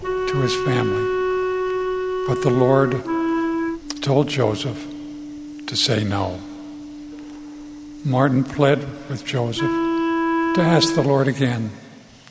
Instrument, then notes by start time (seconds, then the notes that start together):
clarinet
0.02 F#4
3.04 E4
3.77 D4
9.56 E4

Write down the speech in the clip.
to his family. But the Lord told Joseph to say no. Martin pled with Joseph to ask the Lord again.